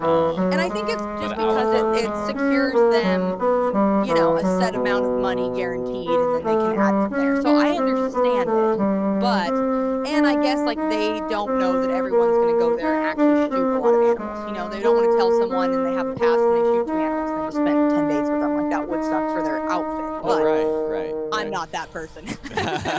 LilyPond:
\new Staff \with { instrumentName = "bassoon" } { \time 4/4 \tempo 4 = 89 e8 fis8 gis4 a4 gis8 cis'8 | ais8 fis8 b8 g8 e8 fis8 b,4~ | b,4 b8 a8 g8 cis'8 d'8 c'8 | b8 a8 g4 c'4 d'4 |
dis'4 c'4 ais4 dis'8 d'8 | c'8 ais8 gis4 ais4 c'4 | ais4 dis'4 d'2 | dis'2 dis2 | }